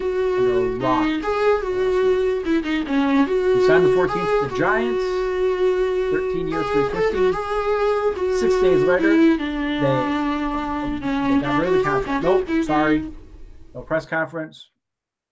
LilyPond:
\new Staff \with { instrumentName = "viola" } { \time 4/4 \tempo 4 = 147 fis'2 dis'4 gis'4 | fis'2 e'8 dis'8 cis'4 | fis'2 gis'4 fis'4~ | fis'1 |
gis'4 a'8 fis'8 gis'2 | fis'2 e'4 d'4~ | d'2. cis'4 | d'8 fis'8 g'8 cis'8 fis'8 e'8 dis'4 | }